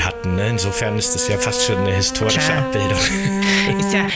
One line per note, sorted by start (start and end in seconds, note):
0.00 1.02 A#3
1.02 2.05 B3
2.05 3.08 C4
3.08 4.10 G3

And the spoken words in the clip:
hatten. Ne? Insofern ist das ja fast schon eine historische Klar. Abbildung. Ist ja,